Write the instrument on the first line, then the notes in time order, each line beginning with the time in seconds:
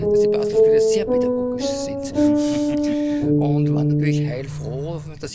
tuba
0.00 G#3
0.52 A3
1.07 B3
1.59 C#4
2.15 D4
3.22 D3